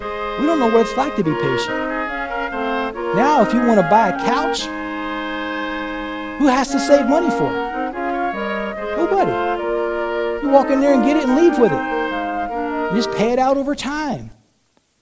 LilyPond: <<
  \new Staff \with { instrumentName = "flute" } { \time 4/4 \tempo 4 = 144 dis''2. cis''4 | dis''4 f''2 cis''4 | dis''4 f''4 g''4 gis''4~ | gis''1 |
f''2 fis''4 f''4 | dis''2 f''4 d''4~ | d''4 dis''4 f''4 g''4~ | g''4 f''4. dis''4. | }
  \new Staff \with { instrumentName = "oboe" } { \time 4/4 c''2. ais'4~ | ais'8 gis'4 ais'8 c''4 ais'4~ | ais'8 gis'4. ais'4 c''4~ | c''1 |
gis'4 ais'2 gis'8 cis''8~ | cis''4 c''8 ais'8 c''4 ais'4~ | ais'4. a'8 ais'2 | c''2 ais'2 | }
  \new Staff \with { instrumentName = "clarinet" } { \time 4/4 gis'2. f'4 | dis'4 cis'4 c'4 f'4 | dis'4 cis'2 dis'4~ | dis'1 |
cis'2~ cis'8 dis'8 f'4 | ais'4 gis'4 f'2~ | f'4 dis'4 f'4 dis'4~ | dis'2 d'4 g'4 | }
  \new Staff \with { instrumentName = "bassoon" } { \time 4/4 gis2. ais4 | c'4 cis'4 a4 ais4 | c'4 cis'4 ais4 gis4~ | gis1 |
cis'8 c'8 ais4. c'8 cis'4 | g4 gis4 a4 ais4~ | ais4 c'4 d'4 dis'8 d'8 | c'8 ais8 gis4 ais4 dis4 | }
>>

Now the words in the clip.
we don't know what it's like to be patient. Now, if you want to buy a couch, who has to save money for it? Nobody. You walk in there and get it and leave with it. And just pay it out over time.